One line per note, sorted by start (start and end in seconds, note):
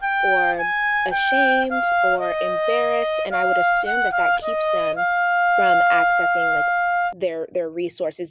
0.00 0.55 G5
0.57 1.10 G#5
1.10 1.65 G5
1.69 2.18 F5
2.18 3.28 D#5
3.29 3.84 F5
3.85 4.11 F#5
4.11 4.39 F5
4.41 4.95 D#5
4.95 7.13 F5